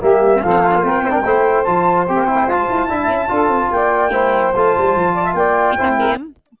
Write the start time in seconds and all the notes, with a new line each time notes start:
0.00 G3 A#3 G4 E5
0.43 F3 C4 A4 F5
0.63 F4
0.82 C4 A#4 G5
1.03 E4 C5
1.10 D4 A#4
1.24 A3 E4 C5
1.64 F3 F4 A5
2.08 C4 G4 G5
2.27 E4
2.47 F4 A5
2.69 E4
2.88 D4 E4 E5
3.07 C#4
3.28 D4 F4 A4
3.48 C4
3.71 A#3 D5 G5
4.11 E4 C5
4.55 A3 F4 A5
4.77 G3
4.95 F3
5.14 D5
5.24 E5
5.34 A#3 D5 G5
5.76 C4 E4 C5
5.97 A#4